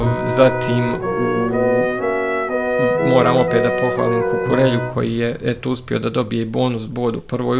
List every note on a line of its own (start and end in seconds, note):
0.00 1.01 B2
0.00 0.99 D#4
0.00 2.95 F#4
0.00 1.00 B4
1.00 1.50 F#3
1.00 1.48 A#3
1.00 1.50 C#5
1.48 1.96 B3
1.48 1.99 B3
1.48 2.01 D#5
1.96 2.49 A#3
1.96 2.46 C#4
1.96 2.50 E5
2.49 2.98 B3
2.49 4.01 B3
2.49 2.98 D#5
2.95 3.47 E3
2.95 3.44 G#4
2.95 3.22 E5
3.23 3.35 D#5
3.37 3.47 E5
3.47 4.44 F#3
3.47 4.96 F#4
3.47 3.97 D#5
3.97 4.47 A#3
3.97 4.20 C#5
4.20 4.95 B4
4.44 4.94 B2
4.44 4.97 D#4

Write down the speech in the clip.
zatim u moram opet da pohvalim Kukurelju koji je eto uspio da dobije bonus bod u prvoj